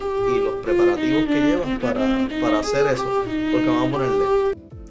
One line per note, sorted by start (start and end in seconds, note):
0.00 0.65 G4
0.66 0.96 F4
0.96 1.26 D#4
1.26 1.59 D4
1.63 1.79 C4
1.81 1.95 B3
1.95 2.28 C4
2.30 2.62 D#4
2.62 2.95 G#4
2.97 3.26 G4
3.26 3.91 D#4
3.93 4.53 G4